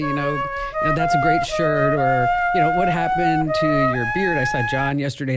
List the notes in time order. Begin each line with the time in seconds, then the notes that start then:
0.00 C#5
0.72 D#5
0.97 F5
1.48 D#5
1.96 F5
2.94 F#5
3.46 D#5
3.93 G#5